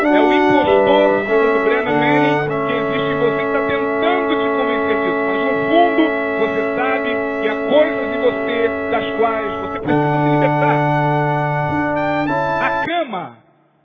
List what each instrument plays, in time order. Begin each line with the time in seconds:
0.00 tuba D4, trombone D4, trumpet F#5
0.06 horn F#4
0.62 tuba G3, horn B4, trumpet E5
1.26 tuba A3, trombone C#4, horn A4
1.84 tuba D3, trombone D4, trumpet F#5
2.46 tuba A3, trombone C#4, trumpet E5
9.84 tuba D3, trombone D4, trumpet F#5
11.68 tuba D4
11.96 trumpet G5
12.27 tuba C#4, trombone E4, trumpet A5